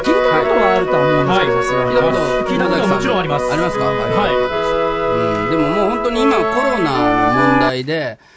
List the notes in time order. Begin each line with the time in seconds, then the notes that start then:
0.00 B3 F#4 B4 D#5
0.42 A#3 C#5 E5
0.84 B3 B4 D#5
1.24 F#3 A#4 C#5
1.43 A#3 C#5
1.66 B3 D#5
1.88 A#4 B4
2.05 B2 B4
2.44 F#3 A#4 C#5
3.25 B3 B4 D#5
3.68 G#3 G#4
4.06 B3 A4
4.26 F#4
4.48 E3 G#4 E5
5.68 E4
6.11 A3 A4 C#5
6.91 D4 D5 F#5
7.31 B3 D4 G#5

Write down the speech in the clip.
聞いたことはあるとは思うんですけどはい。さすがに。聞いたこと聞いたことはも。ちろんあります。ありますか、あよかはいったです、うん、でももう本当に今コロナの問題で